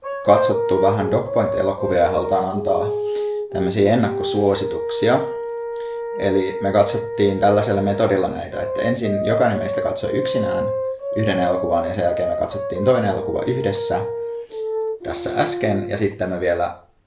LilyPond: \new Staff \with { instrumentName = "horn" } { \time 4/4 \tempo 4 = 120 cis''8 c''8 ais'4 gis'8 cis''4 c''8 | ais'4 gis'2 g'8 f'8 | g'4 ais'2.~ | ais'1~ |
ais'4 c''4 dis''4 cis''4 | c''2 cis''2 | dis''4 cis''8 c''8 ais'2~ | ais'4 a'4 f'2 | }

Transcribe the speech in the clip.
katsottu vähän Dogpoint-elokuvia ja halutaan antaa tämmöisiä ennakkosuosituksia. Eli me katsottiin tällaisella metodilla näitä, että ensin jokainen meistä katsoi yksinään yhden elokuvan ja sen jälkeen me katsottiin toinen elokuva yhdessä tässä äsken ja sitten me vielä